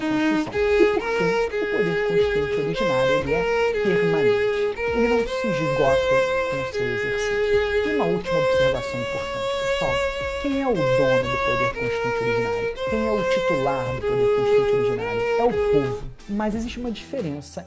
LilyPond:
\new Staff \with { instrumentName = "violin" } { \time 4/4 \tempo 4 = 120 dis'4 gis'4 ais'4 gis'4~ | gis'4. c''4 ais'4 gis'8~ | gis'4. ais'4 c''4.~ | c''4. gis'2~ gis'8~ |
gis'8 c''4 cis''2~ cis''8~ | cis''4. c''4 cis''4 ais'8~ | ais'4. c''2~ c''8 | gis'2 ais'4 gis'4 | }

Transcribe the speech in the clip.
Constituição. E por fim, o poder constituinte originário ele é permanente. Ele não se esgota com o seu exercício. E uma última observação importante, pessoal. Quem é o dono do poder constituinte originário? Quem é o titular do poder constituinte originário? É o povo. Mas existe uma diferença